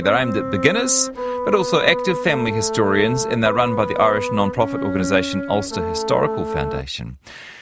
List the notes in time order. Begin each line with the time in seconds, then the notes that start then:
0.00 C4
1.15 B3
2.25 A3
3.41 B3
4.55 C#4
5.70 A3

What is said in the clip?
They're aimed at beginners, but also active family historians, and they're run by the Irish non-profit organisation Ulster Historical Foundation.